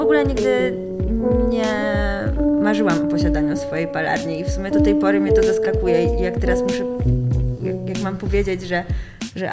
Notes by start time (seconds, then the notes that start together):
0.00 A3
0.34 G#3
0.57 F#3
1.22 B3
1.77 C#4
2.36 D4
3.52 C#4
4.70 D4
5.26 A3
5.83 A#3
6.44 B3
7.04 B2
7.62 F#3